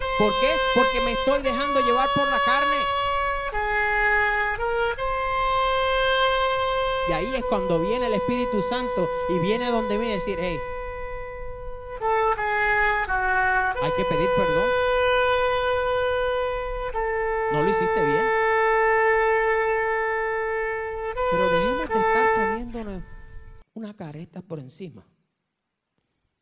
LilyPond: \new Staff \with { instrumentName = "oboe" } { \time 4/4 \tempo 4 = 85 c''2 cis''2~ | cis''4 gis'4. ais'8 c''4~ | c''2~ c''8 b'4.~ | b'1~ |
b'4 a'8 gis'4 fis'4 b'8~ | b'1 | a'1~ | a'2 b'4 a'4 | }